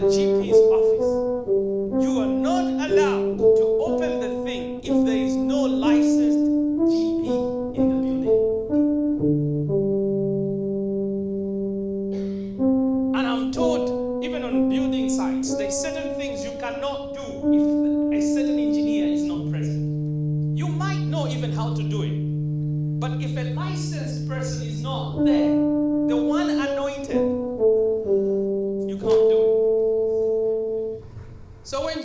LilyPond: \new Staff \with { instrumentName = "tuba" } { \time 4/4 \tempo 4 = 62 g8 a8 b8 g8 c'4 g8 a8 | b4 c'4 d'4 e'8 b8 | c'8 a8 d'8 d8 g2~ | g4 c'4 b4 c'4 |
cis'2 d'2 | d1~ | d2 d'4. cis'8 | b8 a8 g4 a2 | }